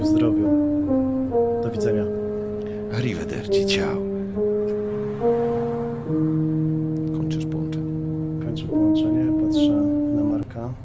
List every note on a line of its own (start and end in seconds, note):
0.00 0.43 D#4
0.43 0.87 D4
0.87 1.30 C4
1.31 1.74 A#3
1.74 3.47 G#3
3.47 4.34 G3
4.34 5.20 G#3
5.20 6.05 A#3
6.05 8.66 D#3
8.71 9.53 D#4
9.53 10.40 D4